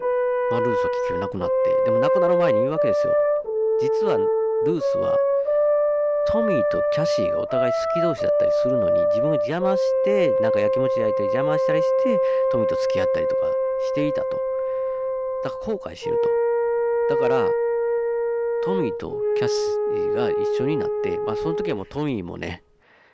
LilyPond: \new Staff \with { instrumentName = "horn" } { \time 4/4 \tempo 4 = 88 b'2 c''2 | d''4 a'2 cis''4 | d''2. e''4 | d''2 c''2~ |
c''1~ | c''2.~ c''8 ais'8~ | ais'1 | gis'1 | }